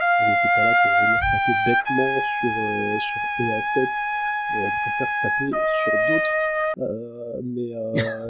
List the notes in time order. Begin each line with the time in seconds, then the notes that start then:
0.00 F5
1.21 G5
1.85 G#5
5.52 D#5